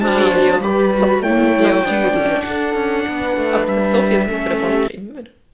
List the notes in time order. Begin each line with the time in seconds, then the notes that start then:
0.00 D4 F#4 C5 A5
0.59 G3 G4 B4 B5
0.94 F#4
1.18 A3 E4 C#5 G5
1.84 B3 D4 D5
2.13 C#4
2.42 D4 A4 F#5
2.74 C#4
3.07 B3 B4
3.36 A3
3.67 G3 E5
4.28 A3 C#4 A4
4.60 G4